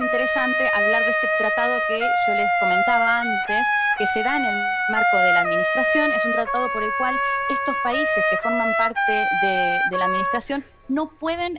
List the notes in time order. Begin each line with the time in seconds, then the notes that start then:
0.00 D#5
2.00 F5
3.21 F#5
3.47 G#5
3.97 F#5
4.95 F5
5.44 D#5
6.45 C#5
7.90 D#5
8.42 E5
8.95 G5
9.92 C#5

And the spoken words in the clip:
interesante hablar de este tratado que yo les comentaba antes, que se da en el marco de la administración. Es un tratado por el cual estos países que forman parte de, la administración no pueden